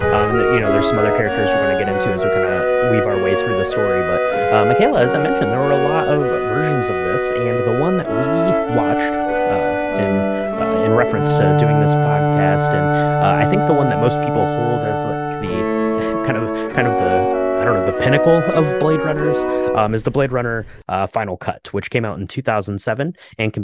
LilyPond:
<<
  \new Staff \with { instrumentName = "flute" } { \time 4/4 \tempo 4 = 97 dis''4 e''4 fis''4. e''8 | dis''4 cis''4 dis''4 f''4 | fis''2 dis''2~ | dis''4 e''4 fis''2 |
e''2 fis''2~ | fis''1~ | fis''4 cis''2 fis''4 | e''4 dis''4 cis''4 b'4 | }
  \new Staff \with { instrumentName = "clarinet" } { \time 4/4 b'8 ais'8 gis'4 cis''4 b'8 ais'8 | b'4 cis''4 b'2 | ais'4 cis''4 b'2~ | b'4 a'2 b'4~ |
b'4 a'2.~ | a'1~ | a'2. fis'4~ | fis'4. b'4 ais'8 fis'4 | }
  \new Staff \with { instrumentName = "horn" } { \time 4/4 gis'8 fis'8 e'8 dis'8 cis'4 fis'4~ | fis'2. gis'4 | cis'4 fis'2.~ | fis'4 e'4 d'2~ |
d'4 cis'4 d'2~ | d'1~ | d'4 e'2 cis'4~ | cis'4 dis'8. e'16 fis'8 cis'8 dis'4 | }
  \new Staff \with { instrumentName = "double bass" } { \time 4/4 gis4 cis'8 b8 ais8 gis8 fis4 | b4 ais4 b4 gis4 | fis4 ais4 b2~ | b4 cis'4 d'4 b4 |
g4 a4 d2~ | d1~ | d4 a2 ais4~ | ais4 b4 fis4 b4 | }
>>